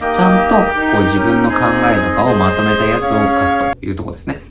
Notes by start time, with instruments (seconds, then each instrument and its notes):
0.00 bassoon D#3, clarinet A#3, oboe G4, flute D#5
0.74 clarinet D#4, bassoon D#4, flute A#4
1.14 bassoon C#4
1.48 bassoon C4, oboe G#4, flute D#5
2.22 bassoon G#3, clarinet G#4, oboe C5
3.00 bassoon C#4, oboe C#5, flute F5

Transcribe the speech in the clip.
ちゃんと、こう自分の考えとかをまとめたやつを書くというところですね。